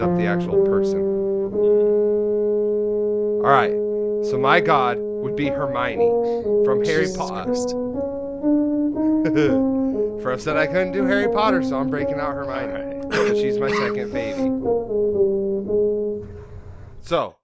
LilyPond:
\new Staff \with { instrumentName = "tuba" } { \time 4/4 \tempo 4 = 119 f4 g2 gis4~ | gis1~ | gis2~ gis8. cis'4 ais16~ | ais8. gis4 fis4 b4 cis'16~ |
cis'8. d'4 dis'4 c'4 gis16~ | gis8. cis'4 c'8 ais8 c'4 cis'16~ | cis'2 gis2 | cis'8 c'8 ais8 gis8 g4 gis4 | }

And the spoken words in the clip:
up the actual person. Mm. All right, so my god would be Hermione from Harry Potter. Fro said I couldn't do Harry Potter, so I'm breaking out Hermione. Alright. because she's my second favy. So,